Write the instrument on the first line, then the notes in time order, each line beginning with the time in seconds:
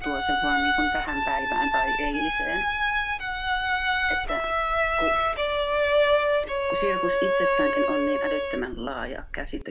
violin
0.00 F#5
1.07 A5
2.13 G#5
3.19 F#5
4.28 E5
5.37 D5
6.47 C#5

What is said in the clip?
tuo sen vaan niin kuin tähän päivään tai eiliseen. Että kun, kun sirkus itsessäänkin on niin älyttömän laaja käsite,